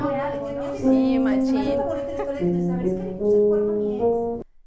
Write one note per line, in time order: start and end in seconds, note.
0.00 0.80 C#4
0.82 1.62 C4
1.64 2.39 C#4
2.39 2.79 F3
2.83 3.19 F#3
3.19 3.99 G#3
3.99 4.39 A#3